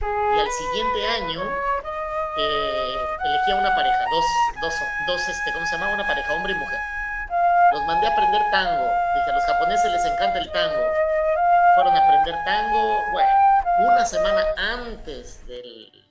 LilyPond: \new Staff \with { instrumentName = "flute" } { \time 4/4 \tempo 4 = 132 gis'4 b'2 cis''4 | dis''2. fis''4~ | fis''4 ais''4 gis''2~ | gis''1 |
f''4 gis''2 f''4~ | f''2. dis''4~ | dis''4 f''4 g''4 gis''4~ | gis''4 g''4 f''4 dis''4 | }